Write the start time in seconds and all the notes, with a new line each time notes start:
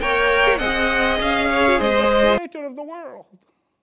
0.00 A#3 A#4 C#5 G5
0.57 C4 G#4 D#5 F#5
1.20 C#4 F5
1.49 C#5
1.79 G#3 C5 D#5